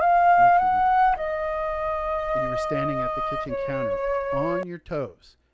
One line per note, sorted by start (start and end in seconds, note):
0.00 0.58 F5
0.58 1.15 F#5
1.16 3.47 D#5
3.48 4.63 C#5